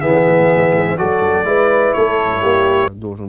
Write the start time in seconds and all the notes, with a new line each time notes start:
0.00 E3 B3 G#4 E5
0.97 F#3 F#4 A4 D5
1.44 G#3 E4 B4
1.93 A3 A4 C#5
2.41 A#3 G4